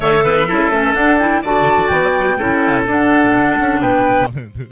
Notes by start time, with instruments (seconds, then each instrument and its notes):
0.00 bassoon A3, clarinet A4, oboe C#5, flute E5
0.23 bassoon B3, oboe B4
0.47 bassoon C#4, clarinet E4, oboe A4
0.70 bassoon A3, clarinet C#4
0.94 clarinet D4, bassoon D4, flute F#5
1.18 clarinet E4, flute G5
1.41 bassoon D3, clarinet F#4, oboe D5, flute A5
1.87 bassoon B3, flute G5
2.38 bassoon C#4, clarinet E4, oboe A4
2.86 bassoon D4, clarinet D4, flute F#5
3.59 bassoon C#4
3.80 bassoon B3, oboe B4, flute G5